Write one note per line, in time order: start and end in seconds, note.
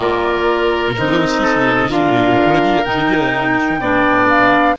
0.00 0.94 A#3
0.00 0.96 F4
0.00 1.42 A#4
0.00 0.92 D5
0.96 1.90 C4
0.96 1.88 D#4
0.96 1.90 D#5
1.42 1.89 A4
1.88 2.85 D4
1.88 2.83 F4
1.88 3.80 A#4
1.88 2.84 F5
2.84 3.80 D#4
2.84 4.27 G5
3.80 4.75 B3
3.80 4.76 D4
3.80 4.75 D5
4.28 4.76 F5